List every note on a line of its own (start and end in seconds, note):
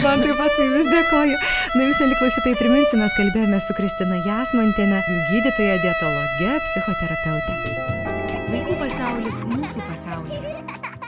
0.00 0.83 D5
0.83 1.26 E5
1.26 1.68 F#5
1.68 2.52 E5
2.53 2.93 D5
2.93 3.36 F#5
3.41 9.29 E5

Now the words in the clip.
Man taip pat su Jumis dėkoju. Na, Jums, liklausytai, priminsiu, mes kalbėjome su Kristina Jasmontienė, gydytoja, dietologe, psichoterapeutė. Vaikų pasaulis mūsų pasaulyje.